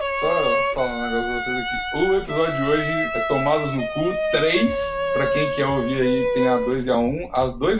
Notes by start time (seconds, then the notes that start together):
0.00 C#5
0.77 F#5
2.28 E5
3.78 D#5
4.53 C#5
6.00 B4